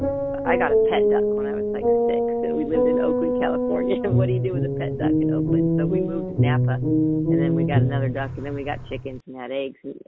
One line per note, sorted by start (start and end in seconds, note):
0.00 0.45 C#4
0.46 0.68 B3
0.68 0.90 A3
0.90 1.81 G#3
1.81 2.72 A#3
2.73 4.10 B3
4.10 4.53 B2
4.53 4.99 C#3
5.00 5.46 D#3
5.47 5.88 E3
5.88 6.34 F#3
6.37 6.82 B2
6.82 7.24 D#3
7.24 7.70 E3
7.73 8.19 B2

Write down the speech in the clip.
I got a pet duck when I was like six, and we lived in Oakland, California. And what do you do with a pet duck in Oakland? So we moved to Napa, and then we got another duck, and then we got chickens and had eggs, and